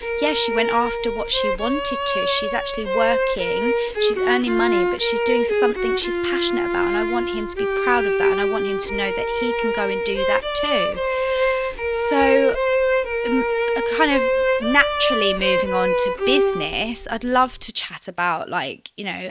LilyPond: \new Staff \with { instrumentName = "violin" } { \time 4/4 \tempo 4 = 115 ais'2~ ais'8 c''8 cis''4~ | cis''4. c''4 ais'4 gis'8 | fis'8 f'4 ais'4 gis'8 fis'8 f'8~ | f'2~ f'8 g'4.~ |
g'4 ais'2~ ais'8 c''8 | d''4 c''4. ais'4. | c''4 ais'2 c''4 | d''4. c''8 b'4 g'4 | }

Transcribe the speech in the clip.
yeah, she went after what she wanted to. She's actually working, she's earning money, but she's doing something she's passionate about. And I want him to be proud of that. And I want him to know that he can go and do that too. So, kind of naturally moving on to business, I'd love to chat about, like, you know,